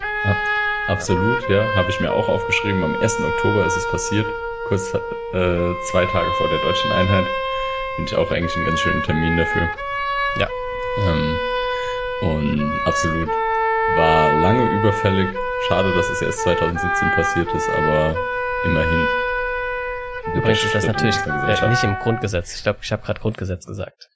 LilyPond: \new Staff \with { instrumentName = "oboe" } { \time 4/4 \tempo 4 = 86 gis'4. ais'8 c''4 ais'4~ | ais'1 | c''1 | cis''4 gis'4 cis''4 b'4~ |
b'2 cis''4 a'4~ | a'2 b'4. a'8 | g'4 a'4 b'2~ | b'4 a'4 g'8 fis'4. | }